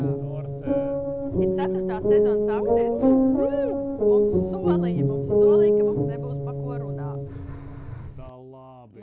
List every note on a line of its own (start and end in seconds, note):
0.00 0.66 C#3
0.66 1.32 C#4
1.35 2.01 F#3
2.03 2.66 G#3
2.66 2.99 A#3
3.01 3.34 C4
3.34 3.99 C#4
3.99 4.32 G#3
4.32 4.63 F#3
4.63 4.95 F3
4.95 5.28 C#3
5.29 5.95 G#3
5.96 7.28 C#3